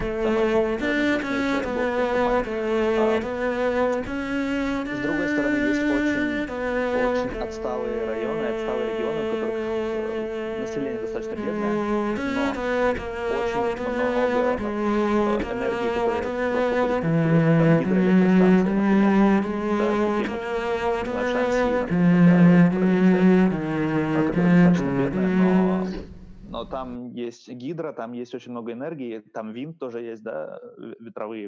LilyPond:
\new Staff \with { instrumentName = "cello" } { \time 4/4 \tempo 4 = 74 a4 d'8 cis'8 b4 a4 | b4 cis'4 d'2 | b4 a2.~ | a2 gis4 cis'8 b8 |
ais4 b4 gis4 ais4 | b4 e4 fis4 g4 | gis4 ais4 b4 f4 | fis4 dis4 f8 cis8 fis4 | }